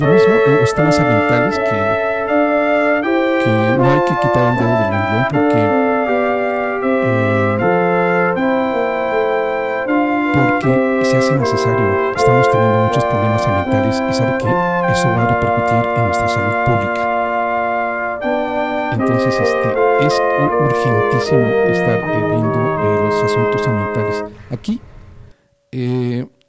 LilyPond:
<<
  \new Staff \with { instrumentName = "trumpet" } { \time 4/4 \tempo 4 = 79 e''4 f''4 e''4 f''4 | g''4 a''4. g''8 f''4~ | f''4 e''4 f''4 g''4~ | g''4 f''4 e''4 c''4 |
f''8 g''2~ g''8 a''8 g''8 | f''1 | g''4 dis''4 f''8 dis''8 d''4 | dis''4. cis''8 c''2 | }
  \new Staff \with { instrumentName = "horn" } { \time 4/4 cis''4 d''4 e''4 d''4 | c''4. d''8 e''4 d''4~ | d''4 c''2.~ | c''4. b'8 c''4 g'4 |
c''4 d''4 c''2 | d''1~ | d''4 c''2 ais'4~ | ais'4 gis'8 g'8 gis'2 | }
  \new Staff \with { instrumentName = "trombone" } { \time 4/4 a'1 | g'4 f'4 e'4 a'4 | g'2 a'4 e'4~ | e'4 f'4 g'4 e'4 |
f'2 e'4 f'4~ | f'1 | d'4 g'4 f'2 | ais4 dis'2. | }
  \new Staff \with { instrumentName = "tuba" } { \time 4/4 a4 d'4 cis'4 d'4 | e'4 f'4 cis'4 d'8 c'8 | b4 c'4 f4 c'8 ais8 | a4 d'4 c'4 ais4 |
a4 ais4 c'4 f4 | ais1 | b4 c'8 ais8 a4 ais8 gis8 | g8 f8 dis4 gis2 | }
>>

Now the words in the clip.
lo mismo, los temas ambientales que, que no hay que quitar el dedo del renglón porque eh, porque se hace necesario. Estamos teniendo muchos problemas ambientales y sabe que eso va a repercutir en nuestra salud pública. Entonces, este, es urgentísimo estar eh, viendo eh, los asuntos ambientales. Aquí, eh,